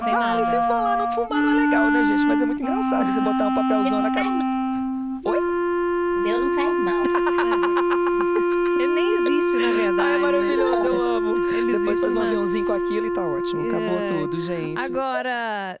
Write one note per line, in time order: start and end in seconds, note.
0.00 1.30 A#3
1.30 2.59 D4
2.59 5.20 C4
5.23 15.01 F4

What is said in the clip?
sem vale nada. se falar, não fumar não é legal, né, gente? Mas é muito engraçado você botar um papelzão não na faz cara. mal. Oi? O meu não faz mal. Ele nem existe, na verdade. Ah, é né? maravilhoso, eu amo. Ele Depois faz um uma- aviãozinho com aquilo e tá ótimo. Acabou É. tudo, gente. Agora,